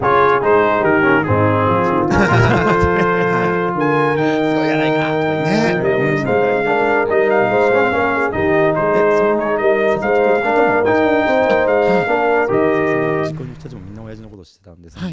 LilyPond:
<<
  \new Staff \with { instrumentName = "trumpet" } { \time 4/4 \tempo 4 = 144 cis''4 c''4 ais'4 gis'4~ | gis'4 ais'4 c''2~ | c''4 gis''4 g''2~ | g''2 dis''4 f''4~ |
f''4 dis''8 f''2~ f''8 | dis''4 c''4. cis''8 dis''4 | f''2 g''2 | f''2 dis''2 | }
  \new Staff \with { instrumentName = "horn" } { \time 4/4 gis'2 g'4 dis'4 | f'4. g'8 a'2~ | a'4 ais'2.~ | ais'2. c''4 |
ais'2 c''4 ais'8 gis'8 | g'4 gis'2 ais'4 | c''4 ais'2 c''4~ | c''4 ais'2. | }
  \new Staff \with { instrumentName = "trombone" } { \time 4/4 f'4 dis'4. cis'8 c'4~ | c'4 cis'8 f'16 e'16 f'2~ | f'2 dis'2~ | dis'1 |
d'4 dis'4. cis'16 c'16 cis'4 | dis'1~ | dis'4 d'4 dis'2~ | dis'4 d'4 g'2 | }
  \new Staff \with { instrumentName = "tuba" } { \time 4/4 cis4 gis4 dis4 gis,4 | f8 dis8 cis8 ais,8 f2~ | f4 d4 dis2~ | dis4. f8 g4 gis4~ |
gis4 g4 gis4 ais4 | dis4 gis2 g4 | gis4 ais4 dis'8 d'8 c'8 ais8 | gis4 ais4 dis2 | }
>>